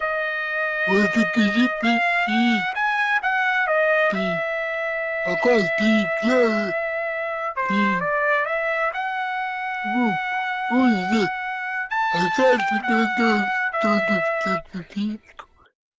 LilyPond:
\new Staff \with { instrumentName = "trumpet" } { \time 4/4 \tempo 4 = 131 dis''1 | f''4 fis''4 gis''4 fis''4 | dis''4 e''2.~ | e''1~ |
e''8 c''4 d''4 e''4 fis''8~ | fis''1~ | fis''2 a''4. g''8 | fis''2 e''2 | }